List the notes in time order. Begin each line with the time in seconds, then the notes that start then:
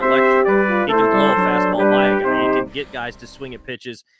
0.00 C4 G4 C5 E5
0.44 G3 B4 D5
0.68 F4
0.87 A3 E4 A4 C5
1.12 G3
1.35 F#3 D4
1.77 G3 G4 B4
2.22 C3 D#4 C5